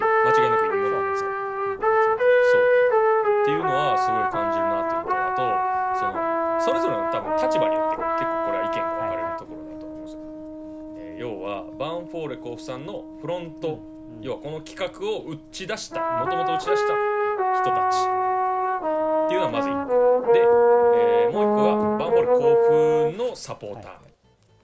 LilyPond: \new Staff \with { instrumentName = "trombone" } { \time 4/4 \tempo 4 = 83 a'4 g'4. a'8 b'4 | a'8 gis'8 fis'4 e'4 fis'4~ | fis'8 e'4. dis'4 e'4~ | e'4 dis'2.~ |
dis'1~ | dis'2 e'8 fis'8 gis'4 | fis'2 dis'4 cis'8 b8 | ais4. gis4 ais16 b16 ais4 | }